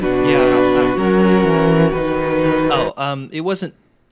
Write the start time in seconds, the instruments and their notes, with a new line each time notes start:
0.00 cello B2, viola D4, violin F#4 B4
0.95 cello F#3, viola C#4, violin A#4
1.44 cello E3
1.92 cello D#3, viola D#4, violin B4